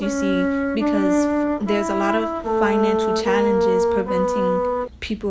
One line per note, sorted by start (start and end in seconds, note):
0.00 0.79 C#4
0.79 1.60 D4
1.65 2.43 E4
2.43 3.23 A3
3.23 4.04 A#3
4.05 4.86 B3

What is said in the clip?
You see, because there's a lot of financial challenges preventing people